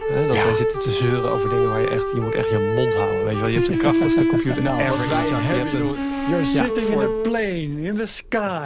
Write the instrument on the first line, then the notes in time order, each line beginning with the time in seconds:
viola
0.00 A4
0.73 G4
2.21 A4
3.33 G4
3.54 F4
3.70 E4
4.46 D4
5.94 C#4
6.66 A3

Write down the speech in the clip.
Hè? Dat Ja. wij zitten te zeuren over dingen waar je echt, je moet echt je mond houden. Weet je wel, je hebt de krachtigste computer Nou, ever wat je wij. Je hebben, hebt een-. You're sitting in a plane, in the sky.